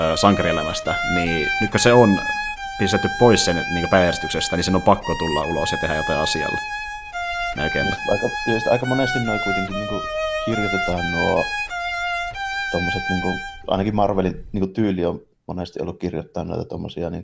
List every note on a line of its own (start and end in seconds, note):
0.00 0.85 D#5
0.85 1.26 F5
1.26 1.68 G5
1.72 2.56 G#5
2.56 5.01 G5
5.03 5.43 A#5
5.43 7.12 G#5
7.12 7.54 F5
7.56 7.97 G5
7.97 8.82 G#5
8.84 9.25 F#5
9.25 9.67 F5
9.71 10.51 D#5
10.51 10.94 F5
10.97 11.36 G5
11.36 11.68 G#5
11.69 12.33 F5
12.34 13.61 G5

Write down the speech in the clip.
sankarielämästä, niin nyt kun se on pistetty pois sen niin päiväjärjestyksestä, niin sen on pakko tulla ulos ja tehdä jotain asialle. Melkein. Aika, aika monesti noin kuitenkin niin kuin kirjoitetaan nuo tommoset, niin kuin, ainakin Marvelin niin kuin tyyli on monesti ollut kirjoittaa noita tommosia niin